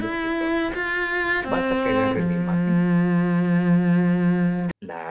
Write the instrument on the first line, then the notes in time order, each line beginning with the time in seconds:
cello
0.00 E4
0.75 F4
1.44 C4
2.16 F3